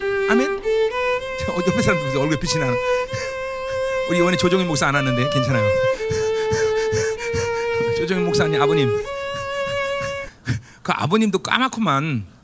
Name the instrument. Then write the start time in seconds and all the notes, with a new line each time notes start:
violin
0.00 G4
0.63 A4
0.90 B4
1.19 C5
2.45 B4
3.06 C5
4.92 D5
5.50 C5
5.98 A4
7.16 A#4
8.13 G#4
9.04 C#5